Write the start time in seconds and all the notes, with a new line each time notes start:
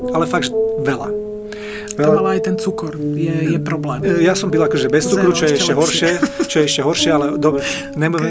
0.00 B3
0.50 A3
1.01 G#3
2.00 A3
2.95 D3
4.00 G3
4.49 A3
5.00 B3
5.97 C#4
6.98 D4
7.49 C#4